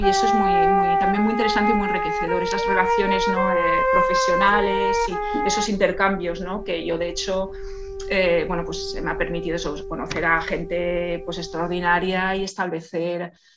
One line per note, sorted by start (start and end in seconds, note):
0.01 1.13 G4
1.13 2.26 G#4
2.26 3.36 A#4
3.36 4.49 C5
4.51 5.08 A#4
5.10 5.66 G#4
5.66 12.45 G4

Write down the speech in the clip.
Y eso es muy, muy, también muy interesante y muy enriquecedor, esas relaciones ¿no? Eh, profesionales y esos intercambios, ¿no? Que yo, de hecho, eh, bueno, pues me ha permitido eso, conocer a gente pues extraordinaria y establecer,